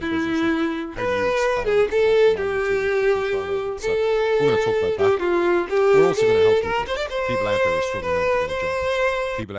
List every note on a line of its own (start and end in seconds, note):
0.01 0.95 E4
0.96 1.64 B4
1.64 1.88 G#4
1.90 2.36 A4
2.36 3.78 G4
3.82 4.97 A4
4.97 5.19 G4
5.19 5.67 F4
5.69 6.16 G4
6.16 6.62 A4
6.62 6.85 A#4
6.87 6.96 C5
6.96 7.08 D5
7.09 8.02 C5
8.02 8.48 B4
8.48 9.42 C5